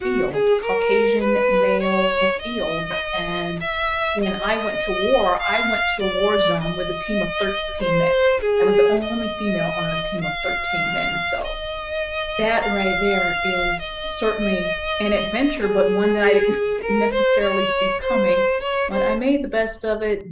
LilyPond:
\new Staff \with { instrumentName = "violin" } { \time 4/4 \tempo 4 = 100 fis'8 gis'8 ais'4 b'4 cis''4 | dis''2 e''4 dis''4~ | dis''4 f''4 d''4 dis''4~ | dis''4 c''4 gis'4 dis''4~ |
dis''4 f''2 dis''4~ | dis''4 f''2 dis''4~ | dis''2 gis'2 | ais'8 c''8 cis''4 c''4 cis''8 c''8 | }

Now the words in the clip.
field, Caucasian male field. And when I went to war, I went to a war zone with a team of 13 men. I was the only female on a team of 13 wow. men. So that right there is certainly an adventure, but one that I didn't, didn't necessarily see coming. But I made the best of it,